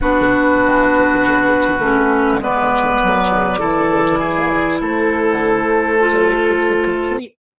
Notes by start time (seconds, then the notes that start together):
0.00 B3 D4 F#4 B4
1.78 A3 C#4
2.39 G#3 B3 B4 D5
3.02 F#3
3.58 E3 E4 A4
4.19 G#4
4.79 A3 A4 C5
6.00 F4